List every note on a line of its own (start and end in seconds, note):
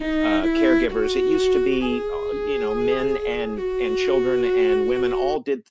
0.00 0.42 D#4
0.42 0.87 E4
0.90 1.80 F#4
1.81 3.57 G#4
3.57 5.36 F#4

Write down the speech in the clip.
uh, caregivers. It used to be, uh, you know, men and, and children and women all did